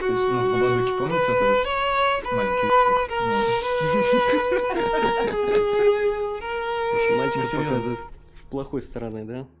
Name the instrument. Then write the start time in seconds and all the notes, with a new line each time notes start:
violin
0.00 F#4
1.09 B4
1.64 C#5
2.24 B4
3.08 A#4
3.62 B4
4.74 A#4
5.30 G#4
6.40 A#4